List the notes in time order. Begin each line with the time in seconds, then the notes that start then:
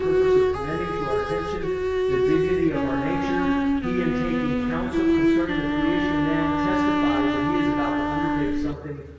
0.00 F#4
0.53 G#4
1.62 F#4
2.72 C#4
3.82 B3
4.92 E4
5.47 D4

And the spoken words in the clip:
purpose of commending to our attention the dignity of our nature, he in taking counsel concerning the creation of man testifies that he is about to undertake something